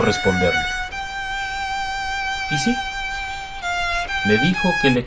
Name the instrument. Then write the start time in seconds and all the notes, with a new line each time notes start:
violin
0.00 F#5
0.91 G5
3.61 F5
4.07 G5
4.53 G#5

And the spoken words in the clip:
responderle. Y sí, le dijo que le